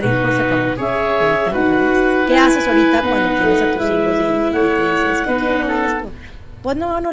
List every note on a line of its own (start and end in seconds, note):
0.00 0.78 B2
0.00 0.76 D#4
0.00 0.75 F#4
0.00 0.77 B4
0.76 1.53 C#4
0.76 1.50 G#4
0.76 1.52 C#5
0.76 1.54 E5
1.50 2.25 D#4
1.50 2.25 F#4
1.50 4.52 B4
1.50 2.29 F#5
2.25 3.00 E4
2.25 3.02 E4
2.25 3.04 G#5
3.02 3.40 B3
3.02 3.77 D#4
3.02 3.78 F#5
3.42 3.79 A3
3.77 4.52 G#3
3.77 5.27 E4
3.77 4.52 E5
4.52 5.27 A3
4.52 5.27 C#5
4.52 6.02 F#5
5.27 6.02 B3
5.27 6.03 D#4
5.27 5.64 B4
5.68 6.05 A4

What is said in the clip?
dijo, se acabó. Y ahorita al revés. ¿Qué haces ahorita cuando tienes a tus hijos y, y te dices, es que quiero esto? Pues no, no